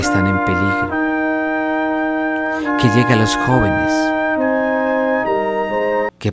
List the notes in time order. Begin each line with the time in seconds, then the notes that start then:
0.00 D4 F4 A#4 F5
0.88 D#4 G5
2.61 D4 F4 G#5
3.50 D#4 G5
4.36 C4 C5 G#5
5.25 G3 A#4 A#5
5.69 G#3 C5